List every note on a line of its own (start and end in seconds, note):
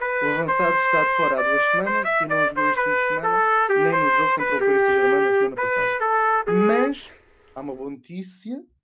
0.00 0.46 B4
0.47 1.37 C5
1.37 1.83 D5
1.85 2.04 C5
2.04 2.27 E5
2.29 2.52 D5
2.56 2.75 C5
2.75 3.22 B4
3.22 3.69 A4
3.69 3.92 G4
3.92 4.38 C5
4.38 4.60 B4
4.60 5.53 G4
5.56 6.00 B4
6.00 6.46 A4
6.47 6.93 G#4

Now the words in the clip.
O avançado está de fora há duas semanas e não jogou este fim de semana, nem no jogo contra o Paris Saint-Germain da semana passada. Mas há uma boa notícia